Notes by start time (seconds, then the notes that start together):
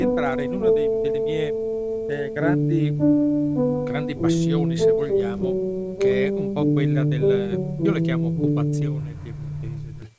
0.00 B3
0.60 A3
2.40 D3
2.99 D4
3.55 B3
4.19 E3
4.78 A3
5.08 G3
5.40 F#3
5.98 G3
6.57 D3
7.20 G3
7.50 F#3
7.79 E3
8.37 D3